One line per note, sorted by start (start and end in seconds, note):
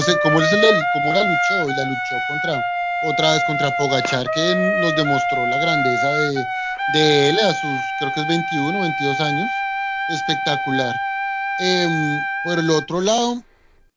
0.00 0.38 D5
0.38 0.80 D#5
0.80 1.64 F5
1.67 2.52 F#5
2.52 4.21 F5
4.25 5.04 D#5
5.04 6.31 F5
6.35 6.77 F#5
6.77 12.90 G5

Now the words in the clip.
se, cómo, es el, cómo la luchó y la luchó contra otra vez contra Pogachar que nos demostró la grandeza de, de él a sus creo que es 21 22 años espectacular eh, por el otro lado